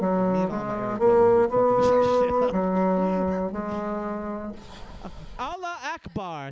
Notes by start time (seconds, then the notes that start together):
0.00 F#3
0.50 G#3
0.99 A#3
1.49 B3
2.52 F#3
3.51 G#3